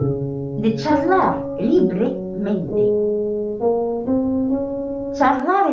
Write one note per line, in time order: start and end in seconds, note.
0.00 0.89 C#3
0.89 1.76 C#4
1.76 2.67 F#3
2.70 3.60 G#3
3.60 4.05 A#3
4.06 4.49 C4
4.49 5.40 C#4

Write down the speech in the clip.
de charlar libremente. Charlar